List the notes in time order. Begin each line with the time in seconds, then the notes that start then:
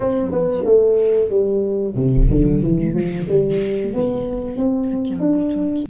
0.00 C4
0.31 B3
0.65 A3
1.29 G3
1.95 C3
2.29 D3
2.62 E3
2.93 F3
3.28 G3
3.93 B3
4.57 C4
5.19 D4